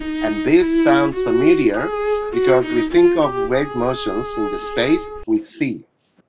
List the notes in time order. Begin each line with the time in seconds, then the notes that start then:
0.00 D#4
0.60 E4
1.11 F#4
1.74 G#4
2.32 F#4
2.61 D#4
2.91 F4
3.22 G4
3.52 G#4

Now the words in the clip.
and this sounds familiar because we think of wave motions in the space we see.